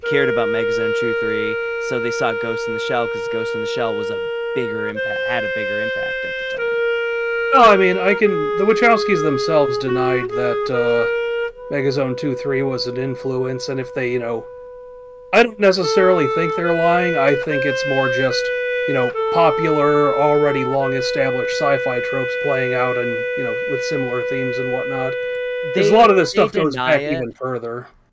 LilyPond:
\new Staff \with { instrumentName = "clarinet" } { \time 4/4 \tempo 4 = 73 ais'1~ | ais'2 c''2 | ais'2 gis'2 | fis'8 gis'8 ais'4 b'2~ |
b'2.~ b'16 a'8.~ | a'16 b'4 c''4 b'4 a'8.~ | a'4~ a'16 b'2~ b'8.~ | b'1 | }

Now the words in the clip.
cared about Megazone 2 3, so they saw Ghost in the Shell because Ghost in the Shell was a bigger impact, had a bigger impact at the time. No, I mean, I can. The Wachowskis themselves denied that. Uh Megazone 2 3 was an influence, and if they, you know, I don't necessarily think they're lying. I think it's more just, you know, popular, already long established sci fi tropes playing out and, you know, with similar themes and whatnot. Because a lot of this stuff goes back it. even further